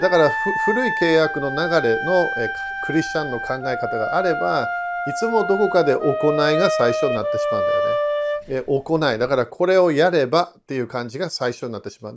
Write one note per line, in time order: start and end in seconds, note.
0.00 1.20 A5
1.21 3.60 G5
3.60 5.98 F5
5.98 7.18 D#5
7.21 8.41 D5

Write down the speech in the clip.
だから古い契約の流れの、クリスチャンの考え方があれば、いつもどこかで行いが最初になってしまうんだよね。行い。だからこれをやればっていう感じが最初になってしまう。